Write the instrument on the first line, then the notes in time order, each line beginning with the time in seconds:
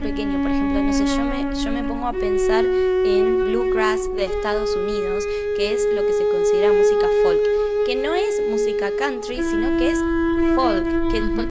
viola
0.00 C#4
2.12 F#4
4.26 G#4
9.36 E4